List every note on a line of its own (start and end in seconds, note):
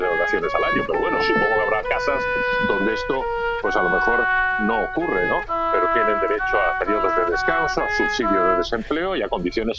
0.00 0.41 G#4
0.41 0.87 C#5
0.92 1.83 A4
1.83 3.19 B4
3.19 3.63 A#4
3.63 4.99 F#4
4.99 5.45 G#4
5.48 6.37 E4
6.37 6.83 F#4
6.85 7.31 E4
7.31 7.76 F#4
7.77 8.21 G#4
8.21 8.67 E4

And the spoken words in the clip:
de vacaciones al año. Pero bueno, supongo que habrá casas donde esto, pues a lo mejor no ocurre, ¿no? Pero tienen derecho a periodos de descanso, a subsidio de desempleo y a condiciones